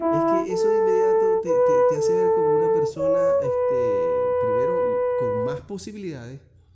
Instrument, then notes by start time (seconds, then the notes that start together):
horn
0.00 E4
0.48 A4
1.45 B4
1.94 A4
2.95 C#5
3.42 B4